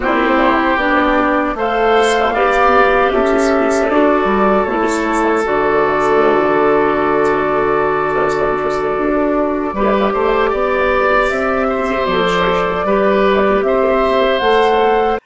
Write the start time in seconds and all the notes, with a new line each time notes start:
0.00 C4 E4 G4 C5
0.76 B3 D4 D5
1.55 A3 A4 C5 F5
2.33 B3 G4 D5
3.11 C#4 A4 E5
3.89 D4 F#4 D5
4.24 G3
4.64 A3 E4 C#5
5.43 D3 F#4 D5
8.97 D4
9.73 G3 G4 B4
10.13 A3 C5
10.50 B3 D5
11.29 C4 E5
11.69 C5
12.05 F3 A4 D5
12.84 G3 G4 B4
13.62 C4 C5 E5
14.38 A3 A4 F#5